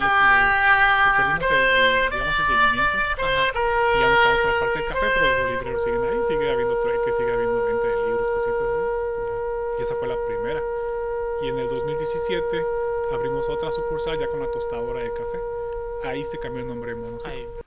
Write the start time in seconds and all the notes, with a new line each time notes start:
0.00 G4
1.41 C5
2.10 D5
3.17 C5
3.54 A#4
4.93 C5
5.63 A#4